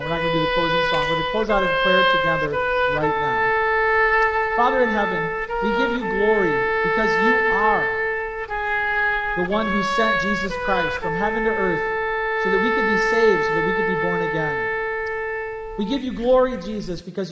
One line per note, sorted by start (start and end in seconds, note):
0.00 1.46 B4
1.48 2.48 C5
2.52 3.01 B4
3.01 5.48 A4
5.48 5.98 A#4
6.00 8.48 A4
8.48 9.48 G#4
9.51 10.49 C#5
10.49 10.99 B4
11.01 16.01 A4